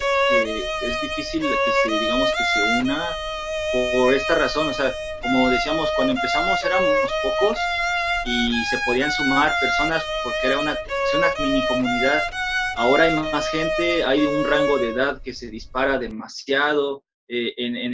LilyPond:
\new Staff \with { instrumentName = "violin" } { \time 4/4 \tempo 4 = 127 cis''4 dis''2 cis''4 | dis''4 f''4 dis''2~ | dis''2. f''4 | dis''4 f''4 cis''4 dis''4 |
f''4. fis''8 gis''4 fis''4 | f''4 dis''2 cis''4 | dis''4 f''4 fis''4 f''4 | dis''2 cis''2 | }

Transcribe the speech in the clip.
eh, es difícil que se, digamos, que se una por esta razón. O sea, como decíamos, cuando empezamos éramos pocos y se podían sumar personas porque era una, pues, una mini comunidad Ahora hay más gente, hay un rango de edad que se dispara demasiado eh, en,